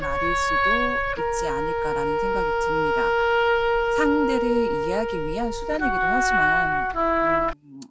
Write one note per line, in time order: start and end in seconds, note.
0.00 1.15 C#5
1.17 5.78 A#4
5.78 6.93 F#4
6.93 7.51 E4